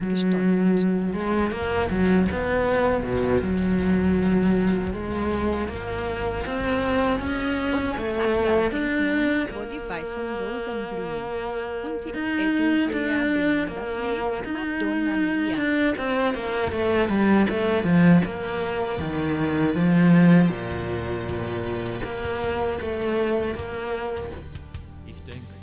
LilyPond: \new Staff \with { instrumentName = "cello" } { \time 4/4 \tempo 4 = 79 fis4. gis8 ais8 fis8 b4 | b,8 fis2 gis4 ais8~ | ais8 c'4 cis'4 a4 d'8~ | d'8 ais2.~ ais8 |
dis'4 d'4 ais4 dis'4~ | dis'8 d'8 c'8 ais8 a8 g8 a8 f8 | ais4 dis4 f4 ais,4~ | ais,4 ais4 a4 ais4 | }